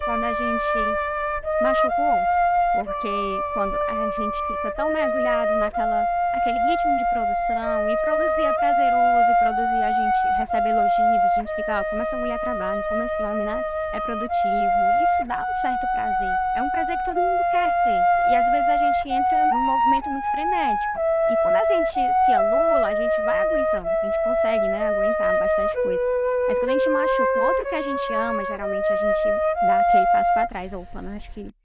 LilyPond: \new Staff \with { instrumentName = "flute" } { \time 4/4 \tempo 4 = 63 d''4. dis''8 f''4 d''4~ | d''4 dis''4 f''2 | dis''4 f''4 fis''4 f''4 | dis''2. f''4 |
fis''2 f''2 | fis''8 ais''8 gis''4 e''4 fis''8 e''8 | dis''4 e''4 dis''4 b'4 | c''4 cis''4 dis''4 f''4 | }